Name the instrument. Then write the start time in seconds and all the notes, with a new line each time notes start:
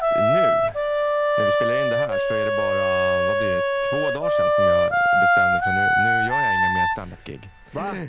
clarinet
0.00 E5
0.74 D5
2.09 C#5
4.21 D5
4.90 F5
5.60 F#5
6.29 A5